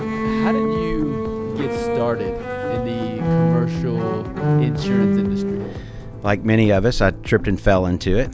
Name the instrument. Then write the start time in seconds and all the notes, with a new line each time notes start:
double bass
0.00 A3
1.61 A#3
2.41 B3
3.19 E3
3.98 F#3
4.40 D3
4.81 G3